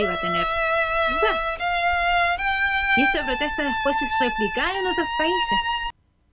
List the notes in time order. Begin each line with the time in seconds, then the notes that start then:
0.00 E5
1.59 F5
2.37 G5
3.17 A5
4.73 A#5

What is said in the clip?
iba a tener lugar. Y esta protesta después es replicada en otros países.